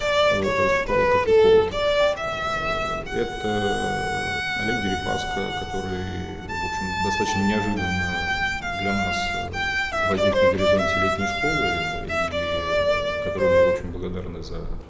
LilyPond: \new Staff \with { instrumentName = "violin" } { \time 4/4 \tempo 4 = 139 d''4 cis''4 b'4 a'4 | d''4 e''2 fis''4~ | fis''1~ | fis''2. a''4~ |
a''2 g''2 | f''2 g''4 e''8 d''8 | c''8 d''8 e''4 f''2 | e''8 d''2~ d''8 c''4 | }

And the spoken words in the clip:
вот, а выступала как эколог. Это Олег Дерипаска, который, в общем, достаточно неожиданно для нас возник на горизонте летней школы, да, и которому мы, в общем, благодарны за